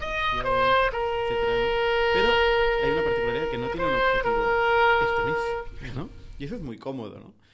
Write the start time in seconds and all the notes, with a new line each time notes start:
0.00 D#5
0.44 C5
0.92 A#4
3.78 C5
4.24 A#4